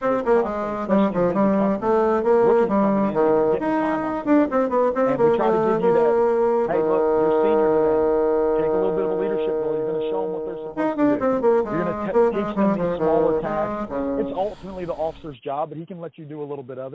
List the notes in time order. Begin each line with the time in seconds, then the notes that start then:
0.01 C4
0.25 A#3
0.43 G#3
0.88 G3
1.13 F3
1.33 G3
1.80 A3
2.23 A#3
2.67 G3
3.13 D#3
3.59 D#4
4.25 D4
4.51 C4
4.69 B3
4.95 C4
5.17 A#3
5.38 A3
5.80 A#3
6.70 D#3
10.76 D#4
10.96 D4
11.19 C4
11.41 A#3
11.64 G#3
12.12 A#3
12.31 G#3
12.55 G3
12.77 F3
12.97 D#3
13.42 G#3
13.88 C#3